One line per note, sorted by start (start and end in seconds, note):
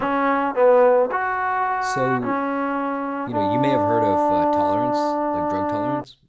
0.00 0.54 C#4
0.54 1.09 B3
1.11 2.21 F#4
2.22 3.31 C#4
3.31 6.04 D4